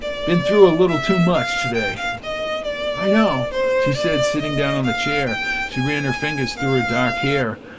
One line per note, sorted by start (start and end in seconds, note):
0.01 0.87 D5
0.87 1.31 E5
1.34 1.74 F5
1.74 1.96 G5
1.96 2.18 F5
2.23 2.63 D#5
2.63 3.51 D5
3.51 3.94 C5
3.94 4.38 D5
4.38 4.82 D#5
4.84 5.26 F5
5.26 5.70 G5
5.71 6.56 G#5
6.56 7.44 F5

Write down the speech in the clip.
Been through a little too much today. I know, she said, sitting down on the chair. She ran her fingers through her dark hair.